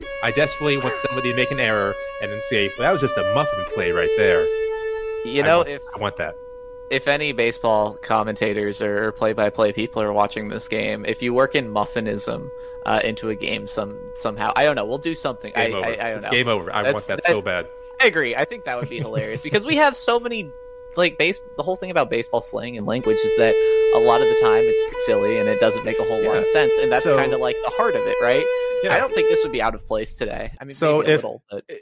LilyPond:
\new Staff \with { instrumentName = "violin" } { \time 4/4 \tempo 4 = 65 cis''2. d''4 | a'2 b'2~ | b'1~ | b'1~ |
b'1~ | b'1~ | b'4 a'2 b'4 | a'2 b'4. a'8 | }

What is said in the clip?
I desperately want somebody to make an error and then say, well, "That was just a muffin play right there." you I know want- if I want that. if any baseball commentators or play-by-play people are watching this game, if you work in muffinism uh, into a game some somehow, I don't know, we'll do something. I, Game over. I, I don't it's know. game over. I That's- want that- so bad. I agree. I think that would be hilarious because we have so many like base. The whole thing about baseball slang and language is that a lot of the time it's silly and it doesn't make a whole lot of sense, and that's So- kind of like the heart of it, right? Yeah. I don't think this would be out of place today. I mean, So if- little,